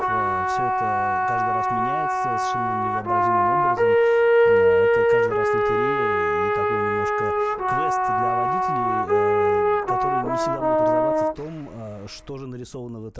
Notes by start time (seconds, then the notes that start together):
0.00 F#4
3.04 F4
3.77 A#4
5.30 G#4
7.58 F#4
9.07 G#4
9.86 F#4
10.26 E4
10.59 D#4